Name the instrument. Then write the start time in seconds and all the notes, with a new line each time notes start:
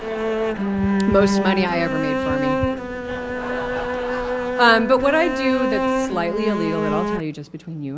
cello
0.00 A3
0.57 G3
1.68 C4
2.77 B3
5.00 C4
6.09 G#3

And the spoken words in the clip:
most money I ever made farming. Um, but what I do that's slightly illegal, that I'll tell you just between you